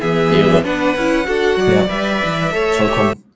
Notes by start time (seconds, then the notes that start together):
0.00 E3 B3 G#4 E5
0.63 B3 D4 B4 F#5
0.95 C#4 E4
1.24 D4 F#4 A4
1.56 F#3 D5
1.88 G3 B4 E5
2.24 E3
2.51 A3 A4 C#5
2.88 G4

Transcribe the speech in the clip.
Ehre. Ja, vollkommen.